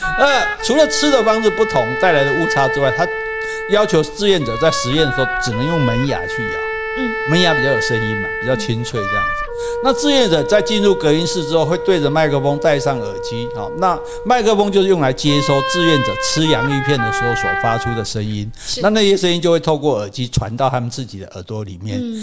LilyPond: \new Staff \with { instrumentName = "oboe" } { \time 4/4 \tempo 4 = 106 fis'8 gis'8 a'2.~ | a'2.~ a'8. cis''16~ | cis''8. fis'4 b'4 a'4~ a'16~ | a'2.~ a'8. d''16~ |
d''8. ais'2.~ ais'16~ | ais'1~ | ais'2. c''4~ | c''4 ais'8 gis'8 g'2 | }